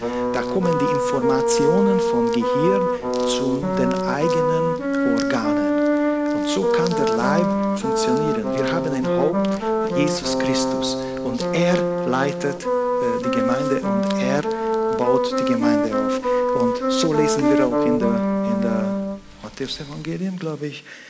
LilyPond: \new Staff \with { instrumentName = "bassoon" } { \time 4/4 \tempo 4 = 100 b,4 b4 ais2 | b4 b,4 fis4 b4 | cis'4 d'2 ais8 a8 | g4 a4 c4 f8 g8 |
a8 f8 c2 f4~ | f4 b4 c'4 g4 | a4 b8 c'8 d'8 c'8 b4 | c'8 a8 d'8 d8 g2 | }